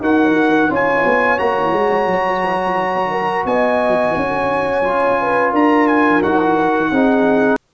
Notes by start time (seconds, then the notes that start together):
0.00 D#4 F#4 A#4 F#5
0.69 C#4 F4 C#5 G#5
1.04 B3
1.38 A#3 F#4 A#5
1.72 G#3
2.06 F#3
3.11 A#4
3.45 B3 D#5 G#5
4.16 C#4 C#5
4.84 F4
5.21 B4
5.50 D4 A#4 A#5
5.87 G#5
6.22 D#4 F#4 F#5
6.91 C4 D#4 G#4